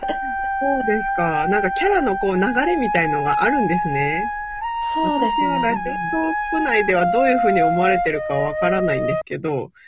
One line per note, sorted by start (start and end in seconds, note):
0.00 2.30 G5
2.30 4.60 G#5
4.60 5.75 A#5
5.75 6.91 G#5
6.93 8.08 F5
8.09 9.22 D#5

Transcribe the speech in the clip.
そうですか。なんかキャラのこう流れみたいのがあるんですね。そうですね。私はラジオトーク内ではどういうふうに思われてるかはわからないんですけど、